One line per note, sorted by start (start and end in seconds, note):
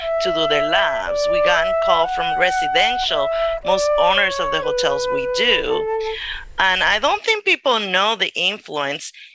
0.00 1.03 E5
1.06 1.53 D5
1.53 2.03 E5
2.03 3.06 F#5
3.08 3.59 E5
3.63 4.13 D5
4.13 4.62 C#5
4.62 5.65 B4
5.67 6.18 A4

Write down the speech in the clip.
to do their labs. We got a call from residential, most owners of the hotels we do. And I don't think people know the influence.